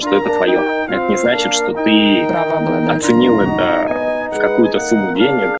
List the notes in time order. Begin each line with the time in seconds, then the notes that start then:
0.00 D4 F4 A#4 A#5
0.24 A#3 D4
0.43 D#4 G5
0.56 G4
0.67 D#4
0.87 C4 F4 C5 F5
1.29 A#3 D4 A#4
1.74 D#4 G5
2.17 D#3
2.57 D#4
3.00 D4 F4 A#5
3.44 D#4 F#4 D#5
3.85 B3 D#4 G#5
4.31 G#3 B4 F#5
4.63 G#5
4.74 A#3 A#4 F#5
5.18 D4 F5
5.37 G#4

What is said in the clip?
что это твое. Это не значит, что ты Право обладать. оценил это в какую-то сумму денег.